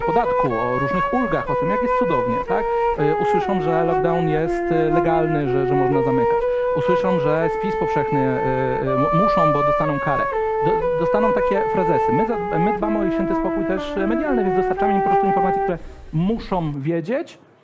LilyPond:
\new Staff \with { instrumentName = "flute" } { \time 4/4 \tempo 4 = 122 ais'8 b'8 cis''2 b'4~ | b'4 ais'4 gis'4 fis'4~ | fis'4 f'2 fis'4 | ais'4 b'2 a'4~ |
a'2 d''2 | cis''4 a'4 b'4. a'8~ | a'4 gis'4 e'2 | d'8 e'8 fis'4 g'2 | }